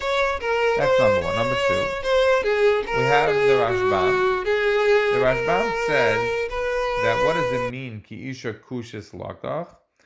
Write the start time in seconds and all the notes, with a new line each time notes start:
0.00 C#5
0.40 A#4
0.81 C5
1.21 C#5
2.02 C5
2.43 G#4
2.86 A#4
3.26 G#4
3.67 F#4
4.44 G#4
5.27 A#4
6.49 B4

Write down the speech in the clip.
That's number one. Number two, we have the Rashbam. The Rashbam says that what does it mean, ki isha kushis lakach?